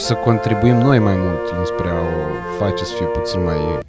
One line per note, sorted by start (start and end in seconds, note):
0.00 0.95 A3
0.00 3.82 F4
0.00 1.44 C5
0.00 0.97 F5
0.96 1.91 A#3
0.96 1.93 D5
1.44 2.39 A#4
1.92 2.87 F3
1.92 2.88 C5
2.41 2.87 A4
2.87 3.82 A#3
2.87 3.33 A#4
2.87 3.82 D5
3.33 3.81 A4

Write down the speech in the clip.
să contribuim noi mai mult spre a o face să fie puțin mai,